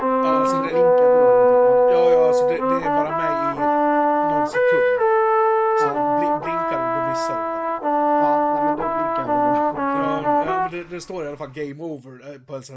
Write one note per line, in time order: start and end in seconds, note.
0.00 0.70 C4
0.70 2.58 B3
2.58 2.81 C4
2.83 3.07 D4
3.08 3.55 E4
3.56 4.52 D4
4.53 4.98 B4
4.98 5.93 A4
5.93 6.41 D4
6.43 7.82 E4
7.82 8.77 D4
8.81 9.26 E4
9.26 9.73 D4
9.76 10.22 C#4
10.22 10.46 D4
10.46 10.70 F#4